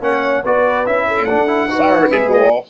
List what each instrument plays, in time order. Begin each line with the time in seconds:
0.00 tuba A#3, trombone C#4, horn C#5, trumpet F#5
0.43 tuba B3, trombone F#4, horn B4, trumpet D5
0.85 tuba C#4, trombone E4, trumpet E5
1.07 horn A4
1.24 tuba D4, trombone D4, trumpet F#5
1.47 trombone E4
1.68 tuba D#4, trombone F#4, horn B4
2.10 tuba G#3, trombone G#4, trumpet E5
2.32 trumpet D#5